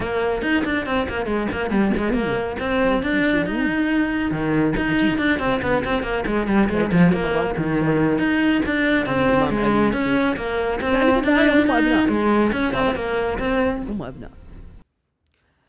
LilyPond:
\new Staff \with { instrumentName = "cello" } { \time 4/4 \tempo 4 = 139 ais4 dis'8 d'8 c'8 ais8 gis8 ais8 | g8 gis8 ais4 c'4 d'4 | dis'2 dis4 dis'4 | d'8 c'8 b8 c'8 ais8 gis8 g8 gis8 |
f8 ais4 dis4. dis'4 | d'4 c'4 gis4 cis'4 | ais4 c'4 d'4 dis'4 | gis4 cis'8 c'8 ais4 c'4 | }